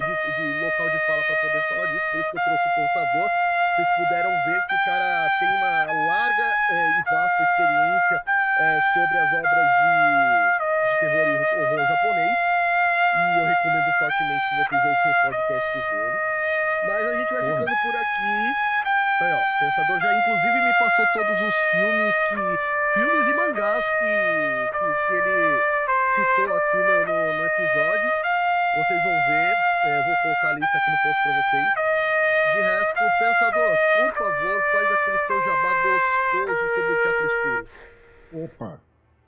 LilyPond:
\new Staff \with { instrumentName = "trumpet" } { \time 4/4 \tempo 4 = 51 dis''2 f''2 | g''4 gis''4 f''4 g''4 | f''4 dis''4 f''2 | g''8 f''8 dis''2 gis''4 |
g''4 f''4 dis''4 d''4 | dis''4 d''4 c''8 d''8 dis''4 | f''2 g''4 dis''4 | f''8 dis''8 d''4 c''4 ais'4 | }